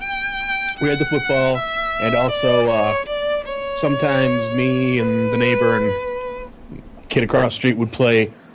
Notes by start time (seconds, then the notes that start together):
0.00 G5
0.77 F#5
1.54 E5
2.28 D5
2.67 C#5
3.06 D5
3.45 C#5
4.97 B4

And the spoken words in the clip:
we had the football, and also uh, sometimes me and the neighbor and kid across the street would play